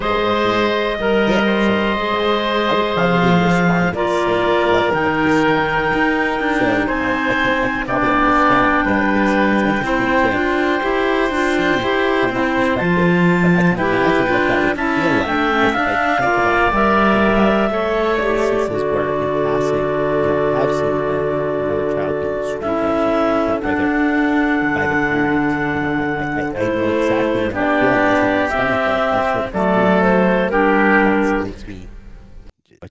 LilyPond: <<
  \new Staff \with { instrumentName = "clarinet" } { \time 4/4 \tempo 4 = 61 dis''2. f''4 | d''4 g''2 gis''4 | g''1~ | g''4 a''4 g''4 a''8 g''8 |
f''4 e''4. d''4.~ | d''2. e''4 | fis''2. c''4 | d''4 e''4 d''8 c''8 ais'4 | }
  \new Staff \with { instrumentName = "oboe" } { \time 4/4 c''4 ais'8 c''2~ c''8 | ais'2. c''4 | d''4 b'4 c''2~ | c''2 b'4 e''4~ |
e''8 d''4. cis''4 a'4~ | a'1~ | a'1 | g'2 a'4 g'4 | }
  \new Staff \with { instrumentName = "clarinet" } { \time 4/4 gis'4 ais'4 gis'2 | f'4 dis'2. | d'2 e'8 f'8 g'8 f'8 | g'8 e'8 f'4 g'8 f'8 e'8 d'16 cis'16 |
d'8 f'8 ais'4 a'8 g'8 fis'4~ | fis'2. e'4 | d'2. e'4 | d'4 c'4 a4 d'4 | }
  \new Staff \with { instrumentName = "cello" } { \time 4/4 gis4 g4 gis4 f4 | ais4 dis4 dis'8 d'8 c'4 | b4 g4 c'8 d'8 e'8 d'8 | e'8 c'8 f4 e'8 d'8 cis'8 a8 |
d'8 ais8 g4 a4 d4~ | d2. cis'4 | d'4 d2 a4 | b4 c'4 fis4 g4 | }
>>